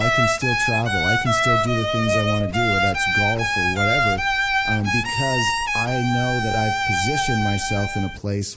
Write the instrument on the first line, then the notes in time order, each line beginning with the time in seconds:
violin
0.00 E5
0.41 G#5
0.85 F#5
1.25 E5
1.66 D#5
2.53 F5
2.94 G5
3.39 G#5
3.76 F5
4.17 G5
4.85 G#5
5.04 A#5
5.66 G#5
5.86 G5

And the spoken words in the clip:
I can still travel. I can still do the things I want to do, whether that's golf or whatever um, because I know that I've positioned myself in a place